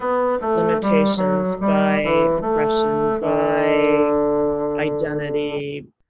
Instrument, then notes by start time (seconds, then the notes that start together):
bassoon
0.00 B3
0.41 A3
0.81 G3
1.16 F#3
1.60 G3
2.04 E3
2.41 A3
3.20 D3